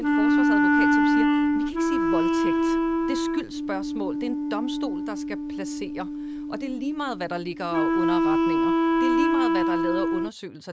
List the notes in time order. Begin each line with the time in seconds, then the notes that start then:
0.00 D4
1.72 E4
3.43 D4
7.71 E4